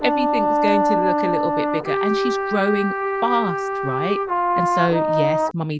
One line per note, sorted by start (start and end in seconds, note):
0.00 1.84 D4
1.84 4.28 G4
4.28 4.89 F4
4.90 5.51 D#4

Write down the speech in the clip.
everything's going to look a little bit bigger and she's growing fast, right? And so, yes, mummy